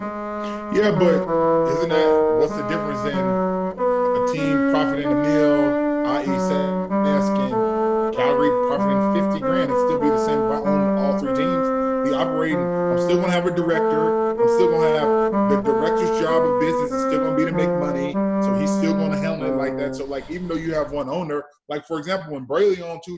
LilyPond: \new Staff \with { instrumentName = "bassoon" } { \time 4/4 \tempo 4 = 96 gis4. fis8 e4 dis4 | gis4 fis4 b4 cis'4 | d'2 fis4 g4 | a4 b4 g4 c'8 b8 |
a4 g4 c'2 | f2 a4 ais4 | a8 g8 a4 b4 c'4 | f4 g2 c4 | }